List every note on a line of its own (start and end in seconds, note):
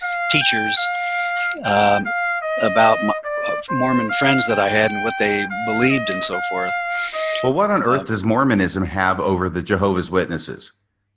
0.00 0.40 F5
0.40 0.76 G5
0.76 1.58 F5
1.63 2.04 G5
2.04 2.41 F5
2.41 3.23 D#5
3.23 3.64 D5
3.68 4.08 C5
4.08 4.49 F5
4.49 5.49 G5
5.49 5.89 F5
5.89 6.29 D#5
6.32 7.12 F5
7.12 7.53 D#5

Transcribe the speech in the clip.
teachers um, about my, Mormon friends that I had and what they believed and so forth. Well, what on earth uh, does Mormonism have over the Jehovah's Witnesses?